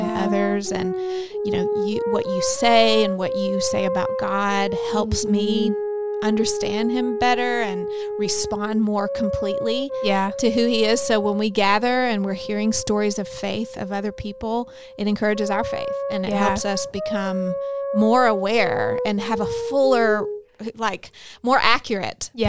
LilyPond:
\new Staff \with { instrumentName = "horn" } { \time 4/4 \tempo 4 = 94 f'4 fis'4 gis'4 ais'8 c''8 | cis''4 c''2 ais'4 | gis'1~ | gis'2 cis''4. c''8 |
cis''2 c''2~ | c''1 | cis''4. c''8 cis''8 dis''8 cis''4~ | cis''4 b'4 ais'4 gis'4 | }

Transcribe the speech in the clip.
and others and you know you what you say and what you say about god helps mm-hmm. me understand him better and respond more completely yeah. to who he is. So when we gather and we're hearing stories of faith of other people, it encourages our faith and it yeah. helps us become more aware and have a fuller like more accurate yeah.